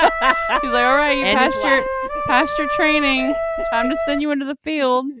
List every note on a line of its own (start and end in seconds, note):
0.02 0.53 E5
0.53 1.05 D5
1.06 2.08 C5
2.08 3.13 D5
3.15 4.21 E5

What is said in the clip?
like, all right, you And passed your passed your training. Time to send you into the field.